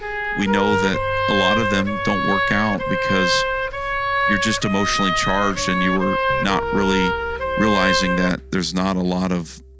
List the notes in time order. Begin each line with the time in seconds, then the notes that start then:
0.00 G#4
0.46 A#4
0.92 C5
1.85 C#5
2.78 C5
3.71 C#5
4.61 D#5
5.55 C#5
5.99 C5
6.48 A#4
7.39 C5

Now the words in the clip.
we know that a lot of them don't work out because you're just emotionally charged and you were not really realizing that there's not a lot of